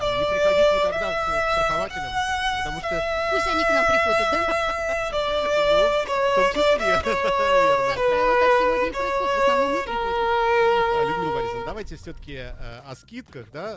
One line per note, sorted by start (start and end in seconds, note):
0.00 0.92 D5
0.92 1.85 E5
1.89 2.83 F#5
2.83 5.12 E5
5.12 6.06 D5
6.07 6.54 C#5
6.55 6.78 D5
6.79 7.03 E5
7.03 7.96 C#5
7.96 8.90 B4
8.93 9.86 C#5
9.86 11.73 A#4